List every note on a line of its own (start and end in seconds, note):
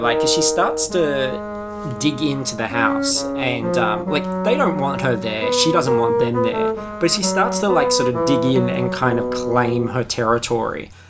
0.00 0.89 D#3
0.89 2.69 G#3
2.69 3.13 C#4
3.13 3.58 C#3
3.61 4.04 F3
4.04 5.38 F#3
5.38 5.84 B3
5.85 6.30 A#3
6.33 6.51 B3
6.51 6.73 A3
6.75 7.20 G#3
7.20 7.65 F#3
7.66 8.11 B3
8.12 8.53 E3
8.53 8.98 F#3
9.02 9.92 B2